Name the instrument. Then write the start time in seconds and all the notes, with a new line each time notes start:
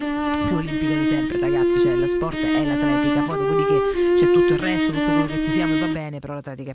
viola
0.00 D4
0.66 D#4
1.30 F4
2.32 D#4
2.63 D4
3.30 G4
3.93 F4
4.59 D#4
4.94 D4
5.29 D#4